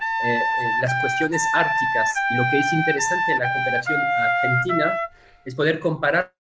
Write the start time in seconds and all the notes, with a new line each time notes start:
0.00 A5
0.86 G5
1.31 A5
2.15 G5
2.98 A5
3.42 G5
3.85 F5
4.68 E5